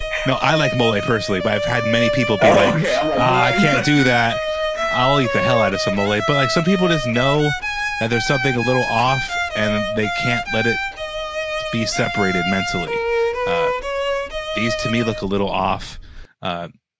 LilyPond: \new Staff \with { instrumentName = "violin" } { \time 4/4 \tempo 4 = 126 dis''2. d''4~ | d''2 dis''4 f''4 | fis''4 dis''4 e''4 cis''4 | dis''8 e''16 fis''16 e''4 dis''4 e''8 fis''8 |
gis''4 g''4 gis''4 g''8 f''8 | dis''4 f''4 g''4 dis''4~ | dis''4 f''2 ais'4 | b'4 cis''4 dis''2 | }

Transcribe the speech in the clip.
No i like mole personally but i've had many people be Oh, like okay. Like, ah, I can't do that. I'll eat the hell out of some mole. But like some people just know that there's something a little off and they can't let it be separated mentally. Uh, these to me look a little off. Uh,